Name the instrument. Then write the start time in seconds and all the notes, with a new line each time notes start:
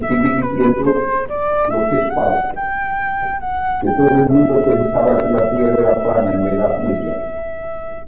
flute
0.01 E5
0.41 B4
0.85 C5
1.29 D5
1.70 E5
2.10 F#5
2.55 G5
3.40 F#5
3.85 G5
4.28 E5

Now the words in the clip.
se sigue diciendo lo que es falso que todo el mundo pensaba que la tierra era plana en la Edad Media.